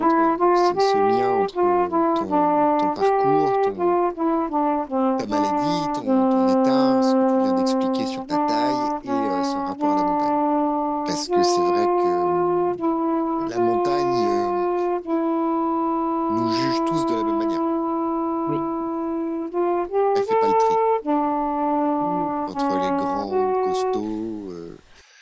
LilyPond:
\new Staff \with { instrumentName = "saxophone" } { \time 4/4 \tempo 4 = 80 e'8 f'8 g'4 f'8 e'8 d'4 | g'4 f'8 e'8 d'8 c'8 d'4 | c'2. d'4 | cis'4 d'2 f'4~ |
f'4 e'4 f'2 | e'1~ | e'2 f'8 g'8 a'4 | d'2 cis'4 fis'4 | }